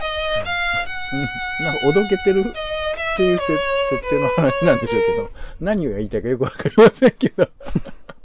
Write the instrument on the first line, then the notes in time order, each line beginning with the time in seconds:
violin
0.00 D#5
0.45 F5
0.86 F#5
2.54 D#5
2.96 E5
3.18 D#5
3.39 C#5
4.02 B4
4.46 C#5
4.85 A#4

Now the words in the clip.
はいうん。なんか、おどけてるっていうせ設定の話なんでしょうけど、何を言いたいかよくわかりませんけど。